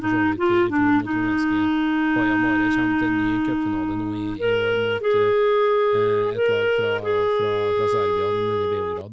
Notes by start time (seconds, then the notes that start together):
0.00 D#4
0.37 F4
0.68 D4
1.03 D#4
4.38 A#4
5.01 G#4
6.34 A#4
7.02 G#4